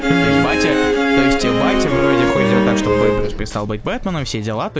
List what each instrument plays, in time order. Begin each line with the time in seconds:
0.00 viola C#4, cello C#4, violin G#4 F5
0.45 cello C4, viola D#4, violin G#5
0.71 violin F#5
0.93 cello C#4, viola C#4, violin F5
1.39 cello G#3, viola C4, violin D#5
1.69 violin F#4
1.87 cello A#3, viola C#4, violin F4 C#5
2.34 cello G3, viola A#3, violin D#4
2.81 viola G#3, cello G#3, violin C5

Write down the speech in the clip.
Mm-hmm. То есть батя, то есть батя вроде хочет сделать так, чтобы Брюс перестал быть Бэтменом, все дела, то